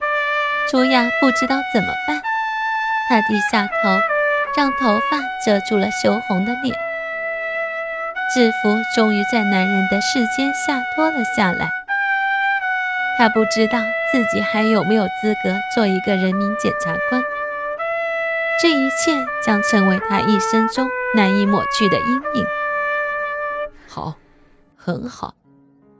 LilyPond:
\new Staff \with { instrumentName = "trumpet" } { \time 4/4 \tempo 4 = 81 d''4 e''4 fis''4 a''4~ | a''8 gis''16 fis''16 e''8 d''8 cis''4 fis''4~ | fis''4 e''2 fis''4~ | fis''1 |
g''4 fis''4 e''2 | fis''2 d''2 | e''2 d''4 a'4 | b'4 cis''4 d''2 | }